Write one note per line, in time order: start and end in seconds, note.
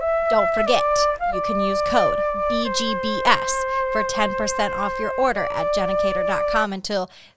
0.00 0.65 E5
0.65 1.15 D5
1.19 1.32 F5
1.32 2.64 D5
2.64 5.31 C5
5.33 6.65 D5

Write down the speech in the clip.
don't forget, you can use code BGBS for 10% off your order at jennicator.com until